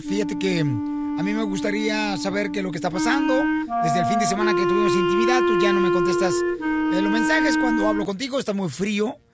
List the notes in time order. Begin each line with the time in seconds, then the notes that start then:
0.00 D4
2.91 D#4
3.66 A#3
4.37 F4
6.58 D#4